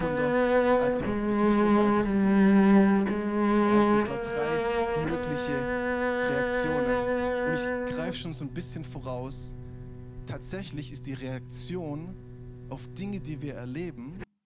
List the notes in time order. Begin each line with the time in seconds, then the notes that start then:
0.00 B3
1.05 G#3
2.04 G3
3.09 G#3
4.05 A#3
5.08 B3
8.11 B2